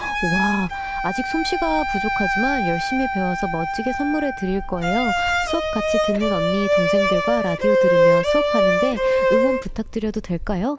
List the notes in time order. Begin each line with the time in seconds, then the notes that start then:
0.00 G#5
0.69 G5
4.81 F5
5.46 D#5
6.20 D5
7.60 C5
8.23 D5
8.96 C5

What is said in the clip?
와, 아직 솜씨가 부족하지만 열심히 배워서 멋지게 선물해 드릴 거예요. 수업 같이 듣는 언니, 동생들과 라디오 들으며 수업하는데 응원 부탁드려도 될까요?